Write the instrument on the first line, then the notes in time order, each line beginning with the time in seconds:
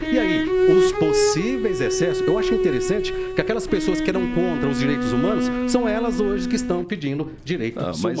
viola
0.01 D#4
0.46 F#4
0.92 G#4
1.38 F#4
3.68 D#4
4.13 B3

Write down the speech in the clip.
E aí, os possíveis excessos. Eu acho interessante que aquelas pessoas que eram contra os direitos humanos são elas hoje que estão pedindo direitos ah, mas humanos.